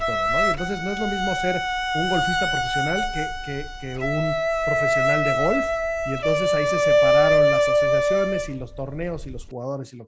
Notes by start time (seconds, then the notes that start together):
0.00 E5
0.57 F#5
4.00 E5
6.22 D5